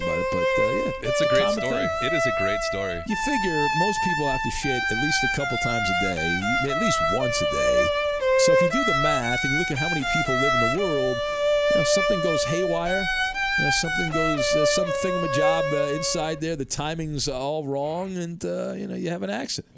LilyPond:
\new Staff \with { instrumentName = "violin" } { \time 4/4 \tempo 4 = 117 c''2 d''4 e''4~ | e''2 a''2~ | a''4 g''4. f''4. | g''8 f''8 e''4 d''2 |
c''4 e''4 fis''4 g''8 f''8 | e''4 d''2.~ | d''4 fis''4 g''4 fis''8 e''8 | d''4 cis''2. | }